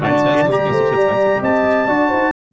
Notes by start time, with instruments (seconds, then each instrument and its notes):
0.00 tuba D4, trombone F#4, horn D5, trumpet A5
0.47 tuba G3, trombone G4, trumpet A#5
0.70 tuba A3, horn C5
0.93 tuba G3, horn D5
1.41 tuba C4, horn D#5, trumpet A5
1.87 tuba D4, trombone F#4, horn D5
2.08 tuba D#4, horn C5